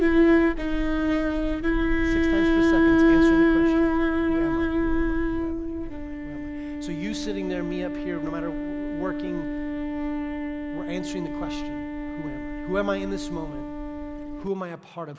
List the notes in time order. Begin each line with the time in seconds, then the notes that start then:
0.00 E4
0.57 D#4
1.62 E4
5.89 D4